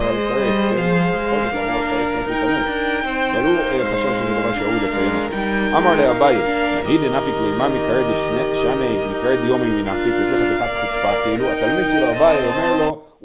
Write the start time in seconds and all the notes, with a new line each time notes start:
0.00 G#3 G#4 C5 D#5
0.38 G3
0.76 F3 F5
1.13 G#3
1.50 A#3 D4 A#4
2.24 D#4 G5
2.66 D4
3.03 C4 C5
3.42 A#3
3.78 G#3 F5
4.54 A#3 D4 A#4
4.92 G#3
5.31 G3 D#4 G5
5.70 G#3
6.07 A#3 F5
6.45 D4
6.84 D#3 G4 D#5
9.10 D#4
9.85 D4 F4 F5
10.60 A#3 A#4 D5
11.37 D#4 D#5 G5
12.15 C4 C5 A5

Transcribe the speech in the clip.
על כרת, כן? בכל זאת לעבור על כרת צריך להתאמץ. אבל הוא אה, חשב שזה דבר שראוי לציין אותו. אמר לאביי, נהי דנפיק לימה מכרת דשני מכרת דיומי מנפיק, וזה חתיכת חוצפה, כאילו, התלמיד שלו אביי אומר לו,